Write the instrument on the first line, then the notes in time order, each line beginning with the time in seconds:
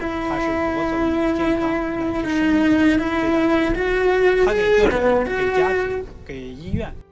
cello
0.00 E4
2.24 D#4
2.99 E4
3.75 F#4
4.48 G#4
4.91 B3
5.26 F#4